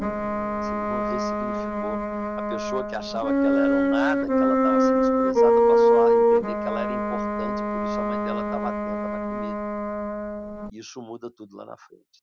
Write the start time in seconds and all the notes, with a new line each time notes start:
0.00 G#3
3.21 C#4
4.27 C4
5.34 A#3
6.41 G#3